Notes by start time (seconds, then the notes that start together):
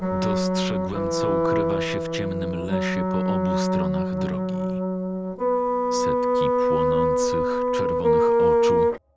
0.00 F#3
0.92 E3
2.69 F#3
5.37 B3
8.02 A#3